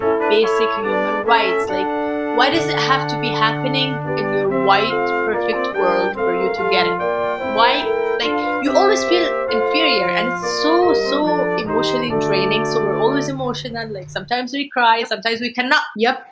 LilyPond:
<<
  \new Staff \with { instrumentName = "trumpet" } { \time 4/4 \tempo 4 = 144 a'8 b'8 cis''4 d''4 e''4 | fis''1~ | fis''4.~ fis''16 d''4 e''4 f''16~ | f''8. d''4 g''4 f''4~ f''16~ |
f''8. g''2. f''16~ | f''8. e''2 f''4~ f''16~ | f''4 d''4 dis''4 d''4 | c''4 d''2. | }
  \new Staff \with { instrumentName = "horn" } { \time 4/4 e'4 a'4. gis'8 a'4~ | a'1~ | a'4.~ a'16 g'2 f'16~ | f'4.~ f'16 ais'4 c''8 ais'8 a'16~ |
a'8. d''4 c''4 ais'4 a'16~ | a'16 b'8 c''2.~ c''16~ | c''4 ais'2 a'4 | g'4 fis'2. | }
  \new Staff \with { instrumentName = "trombone" } { \time 4/4 cis'8 d'8 e'4 d'4 cis'4 | d'1~ | d'2~ d'8. c'4~ c'16~ | c'8. ais8 c'8 d'4 c'4 f'16~ |
f'4.~ f'16 e'2 f'16~ | f'8. g'2 f'4~ f'16~ | f'2 ais8 c'8 d'4 | dis'4 a2. | }
  \new Staff \with { instrumentName = "tuba" } { \time 4/4 a2 b4 a4 | d'2 d2~ | d4.~ d16 b4 c'4 a16~ | a8. ais4 g4 a4 g16~ |
g16 f8 ais4 c'8 ais8 a4 d'16~ | d'8. c'4 ais4 a4~ a16 | f4 ais4 g4 f4 | dis4 d2. | }
>>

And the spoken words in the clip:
basic human rights? Like, why does it have to be happening in your white perfect world for you to get it? Like, why like you always feel inferior and it's so so emotionally draining so we're always emotional like sometimes we cry sometimes we cannot Yep.